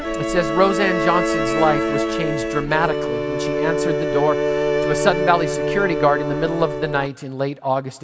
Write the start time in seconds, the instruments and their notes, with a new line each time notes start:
0.00 cello A3, viola E4, violin C#5 E5
2.65 cello D3, viola F#4, violin A4 D5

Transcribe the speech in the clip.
It says, Roseanne Johnson's life was changed dramatically when she answered the door to a Sudden Valley security guard in the middle of the night in late August